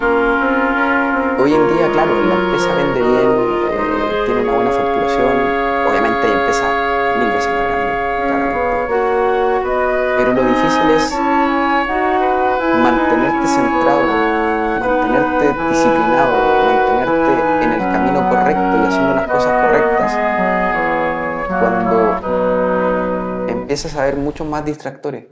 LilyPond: <<
  \new Staff \with { instrumentName = "flute" } { \time 4/4 \tempo 4 = 81 ais'2 cis''2 | dis''2 f''2~ | f''1 | fis''4 dis''4 gis''4 a''8 gis''8 |
fis''4 gis''2 fis''4~ | fis''4 gis''4 fis''4 gis''4 | fis''4. e''8 dis''2 | cis''2 b'2 | }
  \new Staff \with { instrumentName = "oboe" } { \time 4/4 f'2 ais'2~ | ais'4 c''4 cis''2~ | cis''1~ | cis''4 b'4 dis''4 cis''4~ |
cis''8 b'4. cis''2 | b'1~ | b'4 ais'4 fis'4 gis'4~ | gis'4 fis'8 e'8 dis'2 | }
  \new Staff \with { instrumentName = "clarinet" } { \time 4/4 cis'2 f'2 | fis'8 f'8 dis'8 gis'2~ gis'8~ | gis'1 | fis'2 dis'4 e'4 |
fis'4 e'2. | dis'4 e'4 fis'4 e'8 dis'8 | cis'8 b8 cis'4 b2~ | b4 ais4 fis2 | }
  \new Staff \with { instrumentName = "bassoon" } { \time 4/4 ais8 c'8 cis'8 c'8 ais8 gis8 fis8 f8 | dis4 gis4 cis2~ | cis2. cis'8 b8 | ais4 b4 c'4 cis'4 |
dis'4 e'8 dis'8 cis'8 b8 a4 | b4 e4 dis4 e4 | fis2 b8 ais8 gis8 fis8 | e4 fis4 b,2 | }
>>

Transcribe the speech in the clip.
hoy en día, claro, la empresa vende bien, eh, tiene una buena facturación, obviamente hay empresas mil veces más grandes, claramente, pero lo difícil es mantenerte centrado, mantenerte disciplinado, mantenerte en el camino correcto y haciendo las cosas correctas cuando empiezas a ver muchos más distractores.